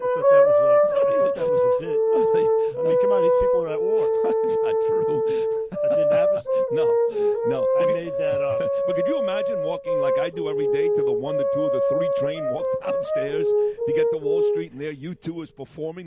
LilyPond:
\new Staff \with { instrumentName = "horn" } { \time 4/4 \tempo 4 = 131 b'8 cis''8 d''4 cis''4 b'4 | a'2 b'2 | a'1~ | a'8 d''4. c''8 ais'4 gis'8 |
ais'8 c''4 cis''2~ cis''8~ | cis''4. c''4 gis'4.~ | gis'8 cis''2~ cis''8 dis''8 c''8 | cis''8 dis''8 gis'4 ais'4 gis'4 | }